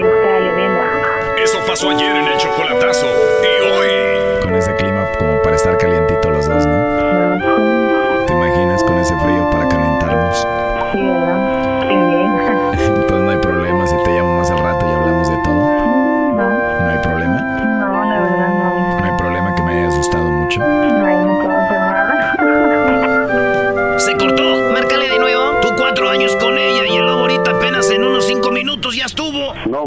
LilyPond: <<
  \new Staff \with { instrumentName = "trumpet" } { \time 4/4 \tempo 4 = 67 e''2 fis''2 | e''2.~ e''16 f''8.~ | f''16 g''4 a''2 g''8.~ | g''2.~ g''16 a''8.~ |
a''2~ a''16 g''4.~ g''16 | a''2. g''8 a''16 ais''16 | a''8 g''8 f''4 g''8 f''8 e''4 | f''4 e''4 d''2 | }
  \new Staff \with { instrumentName = "horn" } { \time 4/4 cis''2 a'4 d''4~ | d''4 cis''2~ cis''16 d''8.~ | d''16 c''2 d''4.~ d''16~ | d''16 c''4. b'8 c''4.~ c''16~ |
c''4~ c''16 d''2 c''8.~ | c''2. d''4 | e''4 d''2 c''4~ | c''8 b'16 c''2~ c''16 b'4 | }
  \new Staff \with { instrumentName = "trombone" } { \time 4/4 a'2 fis'4 b'4~ | b'4 a'2.~ | a'16 g'4 f'2~ f'8.~ | f'16 e'4 f'4 g'4 f'8.~ |
f'2.~ f'16 e'8. | f'1 | e'4 a'4 g'2 | f'4 g'4 a'4 g'4 | }
  \new Staff \with { instrumentName = "tuba" } { \time 4/4 a8 b8 cis'8 a8 d'8 cis'8 b8 a8 | g4 a2~ a16 d'8.~ | d'16 e'4 f'8 e'8 d'8 c'8 ais8.~ | ais16 c'4 d'4 e'4 f'8.~ |
f'8. e'8 d'8 c'8 ais4 c'8.~ | c'16 f4.~ f16 f'4 d'4 | cis'4 d'8 c'8 b4 c'8 b8 | a4 g4 f4 g4 | }
>>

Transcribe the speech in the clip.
está lloviendo. Eso pasó ayer en el chocolatazo. Y hoy. Con ese clima como para estar calientitos los dos, ¿no? No, sí, ¿Te imaginas con ese frío para calentarnos? sí, ¿verdad? Qué bien. Entonces no hay problema si te llamo más al rato y hablamos de todo. No, ¿No hay problema? no, la verdad no. ¿No hay problema que me haya asustado mucho? No, ahí no puedo hacer nada. Se cortó. Márcale de nuevo. Tú cuatro años con ella y el lobo ahorita apenas en unos cinco minutos ya estuvo. No